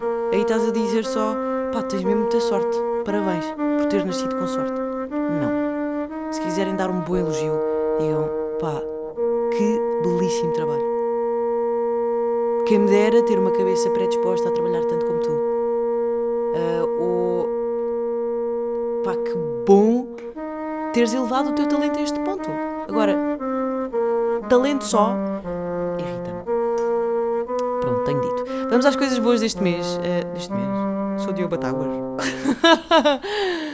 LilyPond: \new Staff \with { instrumentName = "bassoon" } { \time 4/4 \tempo 4 = 59 ais4 c'4 ais4 dis'8 d'8 | c'4 d'4 dis'4 dis4~ | dis4 ais2.~ | ais1~ |
ais1 | dis'4 d'4 dis'8 d'8 c'8 ais8 | gis8 g8 f4 ais4 b4 | c'4 f4 g4 c4 | }